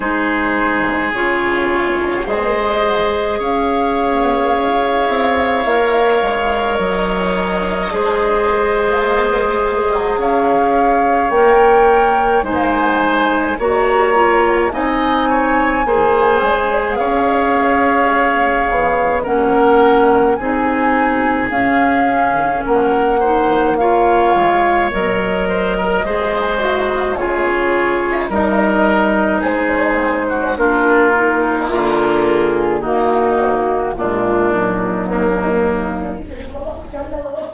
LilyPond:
<<
  \new Staff \with { instrumentName = "flute" } { \time 4/4 \tempo 4 = 53 c''4 cis''4 dis''4 f''4~ | f''2 dis''2~ | dis''4 f''4 g''4 gis''4 | ais''4 gis''2 f''4~ |
f''4 fis''4 gis''4 f''4 | fis''4 f''4 dis''2 | cis''4 dis''4 c''4 ais'4~ | ais'8 gis'8 fis'4 f'8 dis'4. | }
  \new Staff \with { instrumentName = "oboe" } { \time 4/4 gis'2 c''4 cis''4~ | cis''2. c''4~ | c''4 cis''2 c''4 | cis''4 dis''8 cis''8 c''4 cis''4~ |
cis''4 ais'4 gis'2 | ais'8 c''8 cis''4. c''16 ais'16 c''4 | gis'4 ais'4 gis'8. fis'16 f'4 | ais4 dis'4 d'4 ais4 | }
  \new Staff \with { instrumentName = "clarinet" } { \time 4/4 dis'4 f'4 gis'2~ | gis'4 ais'2 gis'4~ | gis'2 ais'4 dis'4 | fis'8 f'8 dis'4 gis'2~ |
gis'4 cis'4 dis'4 cis'4~ | cis'8 dis'8 f'4 ais'4 gis'8 fis'8 | f'4 dis'2 d'8 dis'8 | f'4 ais4 gis8 fis4. | }
  \new Staff \with { instrumentName = "bassoon" } { \time 4/4 gis4 cis4 gis4 cis'4~ | cis'8 c'8 ais8 gis8 fis4 gis4~ | gis4 cis'4 ais4 gis4 | ais4 c'4 ais8 gis8 cis'4~ |
cis'8 b8 ais4 c'4 cis'4 | ais4. gis8 fis4 gis4 | cis4 g4 gis4 ais4 | d4 dis4 ais,4 dis,4 | }
>>